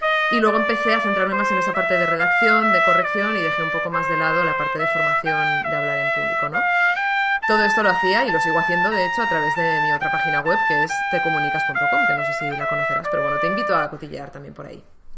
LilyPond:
\new Staff \with { instrumentName = "trumpet" } { \time 4/4 \tempo 4 = 138 dis''4 d''2 c''4 | e''4 f''4 e''4 d''4~ | d''4 c''2 e''4 | g''4 e''2 f''4 |
g''4 a''4 ais''4 a''4~ | a''8 ais''4. a''4 g''4 | a''4 g''2 f''4 | e''8 f''16 g''16 e''4 d''2 | }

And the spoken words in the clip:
y luego empecé a centrarme más en esa parte de redacción, de corrección y dejé un poco más de lado la parte de formación de hablar en público, ¿no? Todo esto lo hacía y lo sigo haciendo, de hecho, a través de mi otra página web que es tecomunicas.com, que no sé si la conocerás, pero bueno, te invito a cotillear también por ahí.